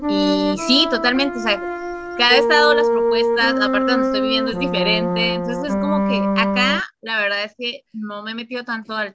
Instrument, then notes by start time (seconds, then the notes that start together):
bassoon
0.00 D4
0.57 E4
1.12 F4
2.28 A#3
3.39 C4
4.52 F3
5.67 G3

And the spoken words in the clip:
Y sí, totalmente, o sea, cada estado las propuestas, aparte donde estoy viviendo, es diferente. Entonces es como que acá la verdad es que no me he metido tanto al